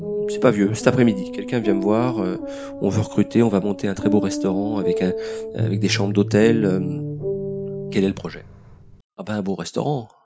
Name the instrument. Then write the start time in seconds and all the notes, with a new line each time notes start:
tuba
0.00 G#3
0.80 B3
1.62 E4
2.38 C#4
4.00 D4
4.79 A3
5.57 A2
6.39 D3
7.20 G3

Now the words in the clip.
c'est pas vieux, cet après-midi, quelqu'un vient me voir, euh, on veut recruter, on va monter un très beau restaurant avec un avec des chambres d'hôtel. Euh, quel est le projet? Ah ben un beau restaurant,